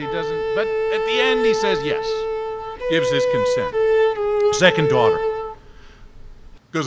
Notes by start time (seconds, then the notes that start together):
0.00 A4
2.80 B4
3.72 A4
4.16 G#4
4.62 A4